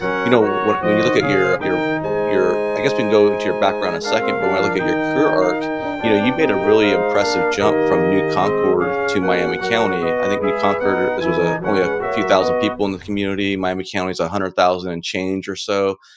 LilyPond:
<<
  \new Staff \with { instrumentName = "trumpet" } { \time 4/4 \tempo 4 = 150 fis''4 cis''4 dis''4 f''4 | g''4 gis''2.~ | gis''2 f''2 | g''4. f''8 g''2~ |
g''4 f''2 dis''4~ | dis''2 f''4 fis''4~ | fis''4 dis''4 e''4 fis''4 | gis''4 fis''4 e''4 dis''4 | }
  \new Staff \with { instrumentName = "horn" } { \time 4/4 ais'2 c''4 cis''8 c''8 | ais'4 c''2.~ | c''2 ais'2~ | ais'2. d''4 |
g'4 c''4 ais'4 g'4~ | g'4 gis'2 fis'4 | ais'4 b'2.~ | b'4 ais'8 b'8 cis''8 ais'8 b'4 | }
  \new Staff \with { instrumentName = "trombone" } { \time 4/4 cis'4 fis'2 gis'4 | dis'1~ | dis'2 d'8 c'8 d'4 | dis'2. d'4 |
dis'2 d'4 ais4~ | ais4 c'4 cis'2 | fis'2 gis'4 dis'4 | e'8 dis'8 cis'4 fis'2 | }
  \new Staff \with { instrumentName = "tuba" } { \time 4/4 fis2 f8 dis8 cis4 | dis4 gis2.~ | gis2. g8 f8 | dis4 dis'4. d'8 c'8 b8 |
c'8 ais8 gis4 ais4 dis4~ | dis4 gis4 cis'4 ais4 | fis4 b4 gis4 b4 | e4 fis8 gis8 ais8 fis8 b4 | }
>>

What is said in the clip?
you know when, when you look at your your your I guess we can go into your background in a second, but when I look at your career arc, you know, you made a really impressive jump from New Concord to Miami County. I think New Concord is, was a, only a few thousand people in the community. Miami County is a hundred thousand and change or so.